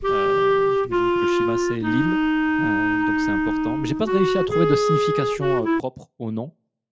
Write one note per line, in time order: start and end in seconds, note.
0.02 0.89 G4
0.89 1.78 F4
1.80 4.04 D#4
4.04 4.48 F#4
4.48 5.37 G#4
5.39 5.61 F#4
5.62 5.80 E4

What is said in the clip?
Euh, J'imagine que le Shima c'est l'île, donc c'est important. Mais j'ai pas réussi à trouver de signification propre au nom.